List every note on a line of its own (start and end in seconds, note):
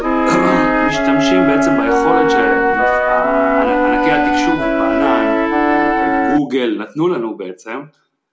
0.00 0.91 C4
0.00 0.45 E4
0.00 1.84 G#4
0.00 0.91 D#5
0.47 0.92 D#4
0.91 1.82 C#4
0.91 2.74 C#4
0.91 1.82 E5
1.84 2.76 A#3
1.84 3.65 F#4
1.84 2.76 F#5
2.74 3.20 B3
2.74 4.57 B3
2.74 3.21 D#5
3.21 3.67 C#4
3.21 3.64 E5
3.64 4.58 D4
3.64 5.01 B4
3.64 4.55 F#5
4.57 5.48 C#4
4.57 6.38 E4
4.57 5.48 E5
5.02 6.38 A4
5.48 5.95 D4
5.48 6.38 F#5
5.95 6.38 C#4